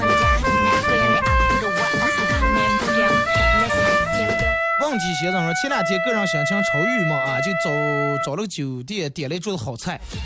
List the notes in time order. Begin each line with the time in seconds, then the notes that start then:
0.01 D5
0.43 C5
0.81 D5
1.21 C5
1.62 D5
2.40 C5
2.86 D5
3.25 E5
3.68 D5
4.05 E5
4.90 F#5
5.68 E5